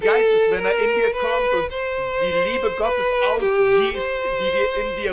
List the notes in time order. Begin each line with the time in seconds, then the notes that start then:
0.01 A4
0.57 A#4
1.12 B4
1.70 C5
2.82 B4
3.39 G4
3.93 C5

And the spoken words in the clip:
Geistes, wenn er in dir kommt und die Liebe Gottes ausgießt, die dir in dir